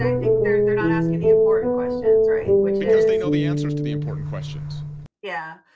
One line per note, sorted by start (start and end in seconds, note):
0.00 0.20 B3
0.22 0.40 A3
0.40 0.80 G#3
0.80 1.20 E3
1.22 1.62 A3
1.62 2.02 B3
2.02 2.43 A3
2.46 2.85 G3
2.85 3.23 A3
3.23 4.04 D3